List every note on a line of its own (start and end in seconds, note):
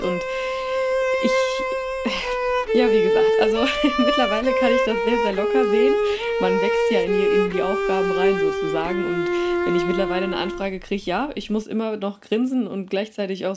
0.00 2.21 C5
2.22 2.66 B4
2.66 3.55 A4
3.55 4.43 D5
4.44 4.88 C5
4.88 5.32 A#4
5.35 6.18 G#4
6.18 7.06 A#4
7.06 7.50 G#4
7.52 8.84 G4
8.86 10.62 F4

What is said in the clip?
Und ich, ja, wie gesagt, also mittlerweile kann ich das sehr, sehr locker sehen. Man wächst ja in die, in die Aufgaben rein sozusagen. Und wenn ich mittlerweile eine Anfrage kriege, ja, ich muss immer noch grinsen und gleichzeitig auch